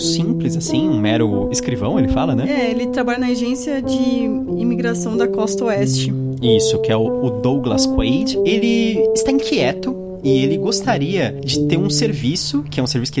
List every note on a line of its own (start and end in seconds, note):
0.00 0.64 E3
0.68 1.30 D#4
1.30 1.91 B3
1.91 2.55 C4
2.55 3.82 B3
3.83 4.47 C4
4.47 5.11 F3
5.13 5.75 G3
5.75 6.39 C3
6.43 7.04 A3
7.04 7.67 B3
7.70 8.32 C4
8.32 8.93 G3
8.93 9.57 A3
9.57 10.21 F#3
10.24 10.84 G3
10.84 11.48 C#3
11.52 12.15 D3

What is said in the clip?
simples, assim, um mero escrivão, ele fala, né? É, ele trabalha na agência de imigração da costa oeste. Isso, que é o, o Douglas Quaid. Ele está inquieto. E ele gostaria de ter um serviço, que é um serviço que